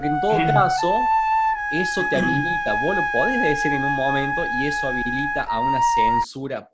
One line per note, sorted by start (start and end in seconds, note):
0.00 0.77 F#5
0.77 1.54 A5
1.54 5.44 G#5
5.46 6.24 A#5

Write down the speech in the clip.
que en todo caso, eso te habilita, vos lo podés decir en un momento y eso habilita a una censura